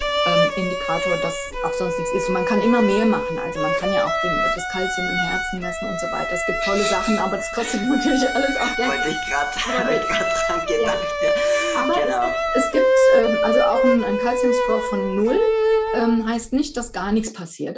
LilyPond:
\new Staff \with { instrumentName = "violin" } { \time 4/4 \tempo 4 = 118 d''4 cis''2 b'4~ | b'2. cis''8 d''8 | e''4 fis''2 e''4~ | e''2. fis''4~ |
fis''2. e''4~ | e''4 d''2. | e''4 c''4 d''4 c''8 b'8~ | b'2 a'2 | }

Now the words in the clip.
ähm, Indikator, dass auch sonst nichts ist. Und man kann immer mehr machen. Also man kann ja auch den, das Kalzium im Herzen messen und so weiter. Es gibt tolle Sachen, aber das kostet natürlich alles auch Geld. Wollte ich gerade dran gedacht. Ja. Aber genau. es, gibt, es gibt ähm, also auch einen, Calcium-Score von null ähm, heißt nicht, dass gar nichts passiert.